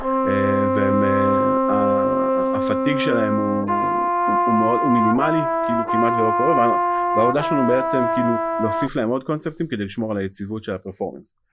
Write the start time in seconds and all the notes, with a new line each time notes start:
0.00 C4
3.67 F4
5.18 E4
5.87 F4
7.40 E4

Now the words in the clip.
אה, והם אה, ה fatigue שלהם הוא, הוא, הוא מאוד הוא מינימלי כאילו כמעט ולא קורה וה- והעבודה שלנו בעצם כאילו להוסיף להם עוד קונספטים כדי לשמור על היציבות של ה performance